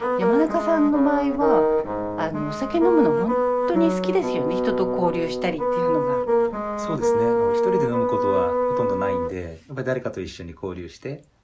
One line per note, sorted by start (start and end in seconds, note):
0.00 0.20 B3
0.20 0.43 A#3
0.48 0.91 G#3
0.91 1.38 C#3
1.39 1.83 D#3
1.83 2.30 G#2
2.33 2.79 G#3
2.79 3.26 A#3
3.26 3.72 B3
3.73 4.19 F#3
4.19 5.57 B2
5.57 6.26 B3
6.26 6.49 A#3
6.51 6.98 G#3
6.99 7.90 A#3
7.90 9.30 B3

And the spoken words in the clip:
山中さんの場合は、あの、お酒飲むの本当に好きですよね。人と交流したりっていうのが。そうですね。一人で飲むことはほとんどないんで、やっぱり誰かと一緒に交流して、